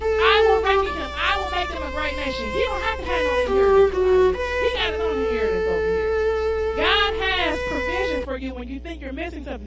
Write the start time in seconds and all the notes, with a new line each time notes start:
0.00 A4
0.64 G4
0.85 D5
1.74 C5
3.05 B4
3.47 G4
3.92 F#4
4.34 B4
4.77 A4
7.37 B4